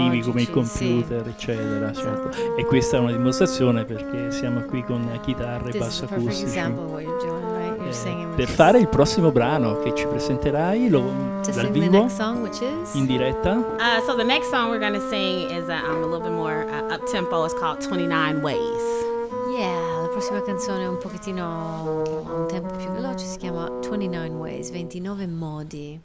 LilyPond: \new Staff \with { instrumentName = "bassoon" } { \time 4/4 \tempo 4 = 77 gis2 cis'8 c'8 ais4 | c'4 cis'4 gis2 | cis4 b8 a8 gis4 a4 | d2 g4.~ g16 gis16~ |
gis8. a4 b4 c'4~ c'16~ | c'16 b8 a4 b4 cis'4 ais16~ | ais8. b2~ b16 gis4 | dis8 e8 fis4 b,2 | }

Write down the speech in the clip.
come i tecnologici, computer, eccetera. Certo. E questa è una dimostrazione perché siamo qui con chitarre e Sì. Basso acustici. example of what you're doing, right? You're eh, singing with per fare il prossimo brano che ci presenterai lo- dal sing the vivo next song, which is in diretta. Uh, so the next song we're gonna sing is that I'm a little bit more uh, up tempo. It's called 29 Ways. Yeah, la prossima canzone è un pochettino a un tempo più veloce, si chiama 29 Ways, 29 modi.